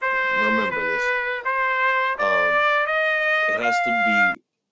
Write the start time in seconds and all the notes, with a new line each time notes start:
0.01 C5
0.70 B4
1.45 C5
2.18 D5
2.86 D#5
3.62 F5